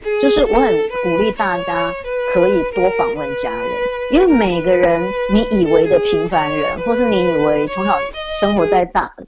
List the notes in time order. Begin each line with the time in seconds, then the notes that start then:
0.04 G#4
0.45 A4
0.89 B4
1.36 C#5
2.04 B4
2.71 A#4
3.15 B4
4.26 A#4
4.51 B4
5.63 A4
5.84 G#4
6.32 C#5
6.76 B4
7.66 C#5
8.13 D#5
8.58 G#4